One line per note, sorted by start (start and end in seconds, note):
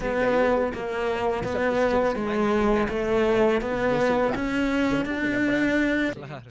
0.00 0.73 B3
0.73 1.43 A#3
1.43 2.15 B3
2.15 2.87 G#3
2.88 3.61 A3
3.61 4.33 B3
4.34 5.05 C#4
5.05 6.13 D4